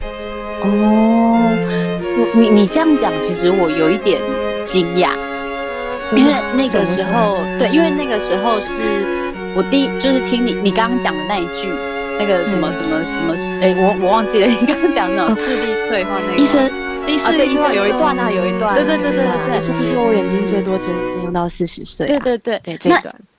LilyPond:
<<
  \new Staff \with { instrumentName = "violin" } { \time 4/4 \tempo 4 = 90 dis''2 f''8 dis''8 cis''4 | dis''4 f''4 dis''4 f''4~ | f''4 fis''4 gis''4 a''4 | gis''2 fis''2 |
ais''4 f''2 fis''4 | a''4 gis''2 fis''4 | e''4 fis''8 e''8 d''4 cis''4 | b'4 cis''2 b'4 | }
  \new Staff \with { instrumentName = "violin" } { \time 4/4 c''2. ais'4 | gis'4. cis''8 c''4 cis''4~ | cis''1 | d''4 cis''8 b'8 ais'2 |
cis''1~ | cis''4 d''4 cis''4 a'4 | b'4 fis'2. | b'4. ais'16 gis'16 ais'4 fis'4 | }
  \new Staff \with { instrumentName = "viola" } { \time 4/4 gis'2 a'4 f'8 fis'8 | dis'4 f'8 fis'8 gis'2~ | gis'4 cis'2 fis'4~ | fis'4 f'4 fis'2~ |
fis'4 gis'2 cis'4 | fis'2 e'4 d'4~ | d'4 cis'4. b4 ais8 | d'4 g'8 e'8 cis'8 fis'16 e'16 dis'4 | }
  \new Staff \with { instrumentName = "cello" } { \time 4/4 gis2 f4 ais4 | c'4 cis'4 gis4 cis'4~ | cis'8 b8 ais8 gis8 fis8 f8 fis4 | b4 cis'4 fis2~ |
fis4 cis'2 a8 gis8 | fis4 b4 cis'4 d'4 | gis4 ais4 b4 fis4 | g8 fis8 e4 fis4 b,4 | }
>>